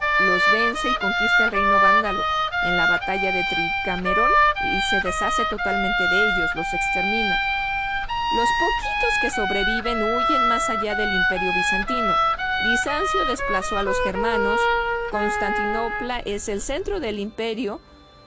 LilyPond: \new Staff \with { instrumentName = "oboe" } { \time 4/4 \tempo 4 = 119 d''4. dis''8 f''4 d''4 | dis''4 f''4 g''2 | d''4 g''4 dis''4 f''4~ | f''4 g''2. |
ais''4. gis''4 fis''4 e''8~ | e''4. fis''4 gis''4 e''8~ | e''8 fis''4 dis''4 cis''8 dis''8 b'8 | ais'2 gis'2 | }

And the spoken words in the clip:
los vence y conquista el reino vándalo en la batalla de Tricamerón y se deshace totalmente de ellos, los extermina. Los poquitos que sobreviven huyen más allá del imperio bizantino. Bizancio desplazó a los germanos, Constantinopla es el centro del imperio,